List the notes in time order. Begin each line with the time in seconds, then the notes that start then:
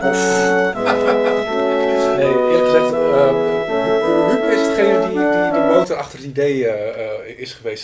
0.00 F#3 C#4 A4 F#5
0.73 G#3 B3 G#4 E5
1.45 A3 C#4 F#4
2.19 B3 D#5
2.91 E3 G#4 E5
3.66 A3 C#4 A4
4.00 B3 D4
4.38 C#4 E4
4.74 A3 C#4
5.13 D4 F#5
5.47 C#4 B4 E5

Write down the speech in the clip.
Of Nee, eerlijk gezegd, eh Hu- Huub is hetgene die, die de motor achter het idee eh, eh, is geweest